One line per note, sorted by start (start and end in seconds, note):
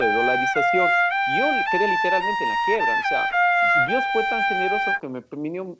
0.00 0.55 G5
0.55 1.10 F5
1.10 1.66 G5
1.66 2.21 A5
2.21 2.77 A#5
2.79 3.03 A5
3.03 3.31 G5
3.32 3.87 F5
3.88 4.99 G5